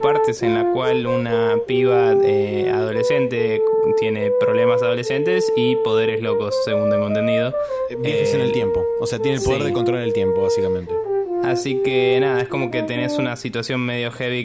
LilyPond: \new Staff \with { instrumentName = "horn" } { \time 4/4 \tempo 4 = 144 a'4 f'4 a'8 c''8 ais'4 | g'2 fis'4 b'4 | a'2 b'2 | a'2. ais'8 c''8 |
d''4 dis''4 d''8 c''8 ais'4~ | ais'2 a'8 g'8 f'4 | ais'2 a'8 g'8 f'4 | g'2 f'8 dis'8 d'4 | }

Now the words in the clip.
partes en la cual una piba eh, adolescente tiene problemas adolescentes y poderes locos, según tengo entendido. Eh, viajes en el tiempo, o sea, tiene el poder de controlar el tiempo, básicamente. Así que nada, es como que tenés una situación medio heavy